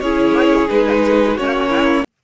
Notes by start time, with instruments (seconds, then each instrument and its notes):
0.00 cello C#4, viola E4, violin G#4 C#5
0.68 cello G#3, viola D#4, violin B4
1.35 cello A#3, viola C#4, violin F#4 C#5
1.69 violin E4